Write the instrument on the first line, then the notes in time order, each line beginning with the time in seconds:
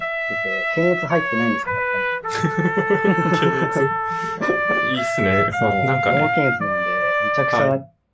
trumpet
0.00 E5
1.09 C#5
1.66 B4
2.23 A4
4.40 D5
4.96 E5
5.52 F5
6.60 D5